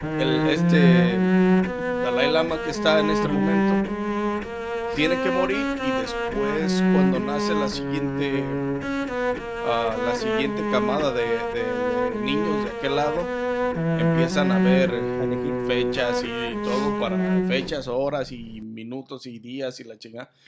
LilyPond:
\new Staff \with { instrumentName = "cello" } { \time 4/4 \tempo 4 = 109 dis4 f4 fis4 b4~ | b8 ais8 gis4 g4 gis4 | ais4 c'4 cis'8 c'8 ais8 gis8 | fis4 gis4 cis2 |
cis'8 b8 ais4 b8 a8 gis4 | ais4 b4 gis4 ais4 | b4 e4 fis4 b,4~ | b,4 b8 ais8 gis4 fis4 | }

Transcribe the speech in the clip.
el, este Dalai Lama que está en este Ujú. momento tiene que morir y después cuando nace la siguiente ah, la siguiente camada de, de- de niños de aquel lado empiezan a ver A elegir. fechas y todo para fechas, horas y minutos y días y la chingada